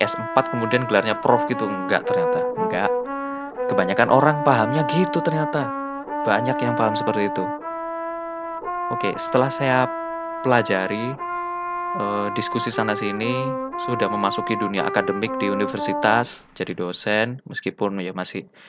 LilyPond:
\new Staff \with { instrumentName = "trombone" } { \time 4/4 \tempo 4 = 118 e'2~ e'8 d'8 cis'4 | b4 a8 b8 cis'4 b4 | d'2. cis'4 | d'2. e'4~ |
e'4 f'4 e'2~ | e'2 f'2~ | f'4 g'4 c'4 f'4~ | f'4 g'4 c'4 d'4 | }